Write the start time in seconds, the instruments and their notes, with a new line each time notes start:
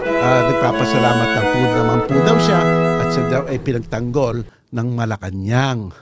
0.00 double bass G#3, saxophone E4, clarinet B4, violin E5
0.70 double bass A3, clarinet C#5, violin F#5
1.37 double bass B3, saxophone D#4, clarinet B4
1.73 clarinet A4
2.07 double bass E3, saxophone B3, clarinet G#4, violin E5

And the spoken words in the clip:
uh, nagpapasalamat ng po naman po daw siya at siya daw ay pinagtanggol ng Malacanang.